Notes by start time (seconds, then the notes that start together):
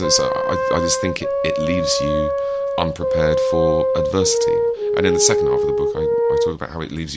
0.00 C5
1.20 C#5
2.99 C5
4.16 A#4
4.76 G#4
5.94 A#4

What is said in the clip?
And so I, I just think it, it leaves you unprepared for adversity. And in the second half of the book, I, I talk about how it leaves